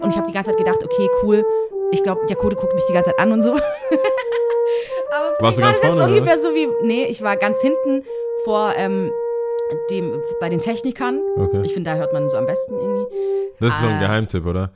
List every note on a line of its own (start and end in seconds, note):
0.00 0.39 E4
0.44 0.85 A4
0.85 1.27 B4
1.27 1.69 A4
1.71 2.13 G4
2.13 2.33 A4
2.33 2.53 B4
2.53 3.36 C5
3.36 3.78 D5
3.80 4.22 C5
4.22 4.85 A#4
4.87 5.06 C5
5.06 5.48 D5
5.48 6.11 C5
6.12 7.17 A#4
7.18 8.03 C5
8.06 10.97 A#4
10.97 11.82 G4
11.84 12.69 C5
12.69 13.10 B4
13.10 13.53 G4